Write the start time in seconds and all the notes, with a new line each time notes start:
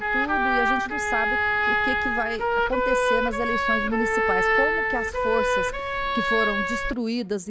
0.00 G#4
0.28 G4
0.89 G#4
2.39 A#4
2.71 B4
3.31 C#5
3.90 A4
5.13 B4
5.72 C#5